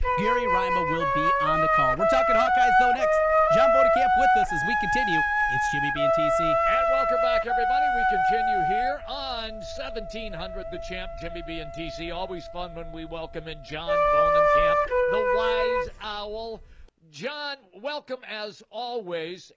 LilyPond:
\new Staff \with { instrumentName = "flute" } { \time 4/4 \tempo 4 = 121 b'2 cis''4 dis''4 | e''4 fis''4 dis''4 e''4 | fis''4 gis''2. | e''2. fis''4~ |
fis''2 e''2~ | e''1~ | e''1 | d''2 b'2 | }